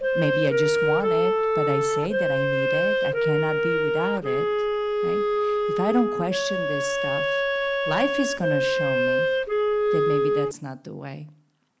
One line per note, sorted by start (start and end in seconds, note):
0.00 0.50 C5
0.50 1.01 A#4
1.01 2.07 A4
2.09 3.13 C5
3.13 4.19 A#4
4.22 6.29 G#4
6.29 8.40 C#5
8.40 9.45 C5
9.46 10.51 G#4